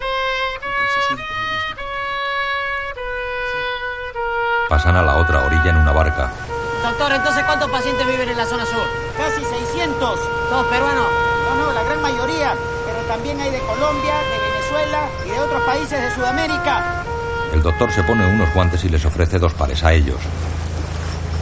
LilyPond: \new Staff \with { instrumentName = "oboe" } { \time 4/4 \tempo 4 = 102 c''4 cis''4 dis''4 cis''4~ | cis''4 b'2 ais'4 | fis'2. ais'4 | fis'4 b'4 ais'4. a'8 |
ais'1~ | ais'2. c''4~ | c''2 ais'4 gis'8 fis'8 | f'4 ais'4 gis'2 | }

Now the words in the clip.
Entonces sigue con el mismo tratamiento. Sí. Pasan a la otra orilla en una barca. Doctor, entonces, ¿cuántos pacientes viven en la zona sur? Casi 600. ¿Todos peruanos? No, no, la gran mayoría. Pero también hay de Colombia, de Venezuela y de otros países de Sudamérica. El doctor se pone unos guantes y les ofrece dos pares a ellos.